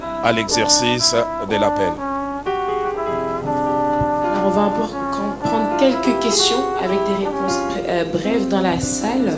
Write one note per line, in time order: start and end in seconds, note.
0.00 0.49 E4
0.51 0.99 D4
0.99 1.47 E4
1.50 1.96 D4
1.96 2.45 C#4
2.45 2.94 F#4
2.96 3.44 E4
3.44 4.90 D4
4.90 5.39 C#4
5.40 5.89 D4
5.90 6.38 E4
6.38 6.84 F#4
6.84 7.21 E4
7.23 7.31 D4
7.31 7.79 C#4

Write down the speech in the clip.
à l'exercice de l'appel. Alors on va encore prendre quelques questions avec des réponses euh, brèves dans la salle.